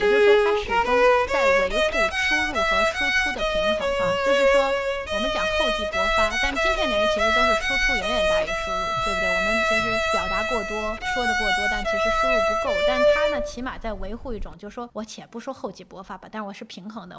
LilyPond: \new Staff \with { instrumentName = "violin" } { \time 4/4 \tempo 4 = 142 gis'4. ais'8 b'4 cis''4 | dis''8 e''8 fis''4 e''4 fis''4 | dis''4 cis''2. | dis''2 e''4 fis''8 e''8 |
dis''4 e''4 fis''4 dis''4 | e''1~ | e''2 fis''2 | e''2 d''2 | }